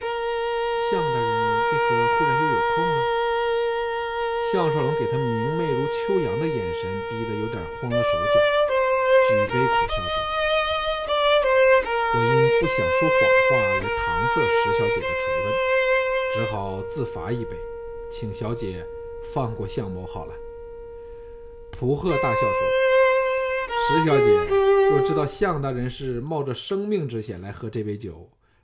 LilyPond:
\new Staff \with { instrumentName = "violin" } { \time 4/4 \tempo 4 = 76 ais'1~ | ais'1~ | ais'2 d''4 c''4 | ais'8 dis''4. d''8 c''8 ais'4 |
c''4. ais'4. c''4~ | c''4 ais'2.~ | ais'1 | c''2 ais'8 gis'8 g'4 | }